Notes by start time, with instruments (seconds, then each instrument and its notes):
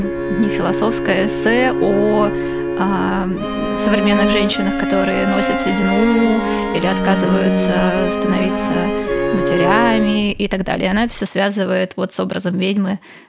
0.00 cello C#3, viola F4, violin G#4 C#5
3.37 cello G#3, viola C4, violin D#5
4.52 cello C#4, viola C#4, violin F5
5.09 cello C4
5.65 cello A#3, violin A#4
6.21 cello G#3
6.81 cello F#3, violin D#5
7.92 cello G#3, viola C4, violin G#4
9.06 cello C#3, viola F4, violin C#5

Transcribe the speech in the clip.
не философское эссе о а, современных женщинах, которые носят седину или отказываются становиться матерями и так далее. Она это все связывает вот с образом ведьмы.